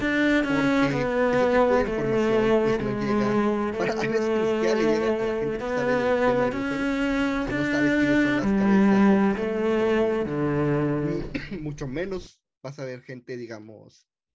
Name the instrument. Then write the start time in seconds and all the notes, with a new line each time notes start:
cello
0.00 D4
0.43 C#4
0.91 B3
1.85 A3
2.80 G#3
3.73 A3
5.60 B3
6.52 C#4
7.50 D4
8.42 G3
9.36 A3
10.25 D3